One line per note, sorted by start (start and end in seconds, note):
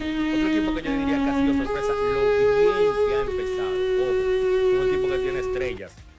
0.00 0.81 D#4
0.84 1.65 C#4
1.65 3.27 G#4
3.27 5.73 F#4